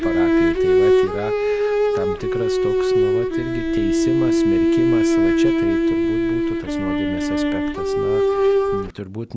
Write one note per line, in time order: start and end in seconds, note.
0.00 0.55 E4
0.55 1.07 F#4
1.07 2.18 G#4
2.20 3.30 F#4
3.30 6.63 E4
6.65 7.74 D4
7.74 8.85 G4